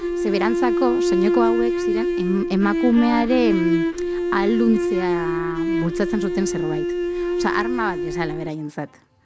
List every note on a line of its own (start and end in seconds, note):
0.00 2.61 F4
2.61 2.93 E4
2.94 3.27 D4
3.28 3.93 E4
3.94 5.55 F4
5.55 5.87 E4
5.88 8.49 F4